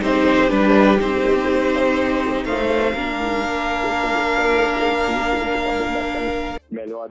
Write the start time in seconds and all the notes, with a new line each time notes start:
0.00 C4 D#4 G4 C5
0.49 G3 D4 B4
0.98 C4 D#4 C5
2.44 A3 C5 F5
2.93 A#3 D4 A#4